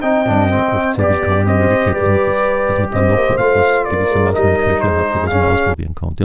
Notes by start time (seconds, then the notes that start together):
0.00 C4 D#4 D#5 G5
0.26 D4
0.50 C4
0.96 B3 G4 D5
1.45 C4 C5 D#5
1.92 G3 B4 D5
2.91 C4 C5 D#5
3.15 A#3
3.37 A3 F4 F5
3.84 A#3 A#4 D5
4.09 G#3
4.33 G3 D#4 D#5
4.80 G#3 G#4 C5
5.26 C#4 F5